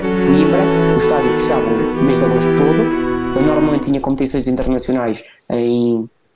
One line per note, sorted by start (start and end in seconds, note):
0.00 0.48 F#3
0.00 0.98 C#4
0.00 2.42 F#4
0.00 1.94 A4
0.52 1.00 E3
0.98 1.93 D#3
0.98 3.89 B3
1.93 2.90 E3
1.93 2.91 G4
2.42 3.36 E4
2.91 3.90 B2
2.91 3.88 F#4
3.36 3.85 D#4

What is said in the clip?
Coimbra, o estádio fechava o mês de agosto todo. Eu normalmente tinha competições internacionais em